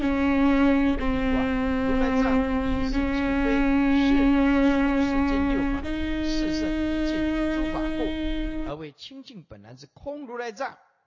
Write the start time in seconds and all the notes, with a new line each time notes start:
0.00 C#4
0.99 C4
2.92 C#4
5.83 D#4